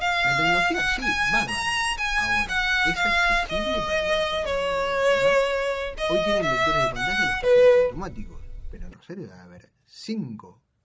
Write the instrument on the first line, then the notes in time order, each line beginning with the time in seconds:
violin
0.00 F5
0.73 F#5
1.01 G#5
1.47 A#5
1.97 G#5
2.48 F#5
2.95 F5
3.49 D#5
4.45 C#5
5.97 D#5
6.42 E5
6.95 F#5
7.42 B4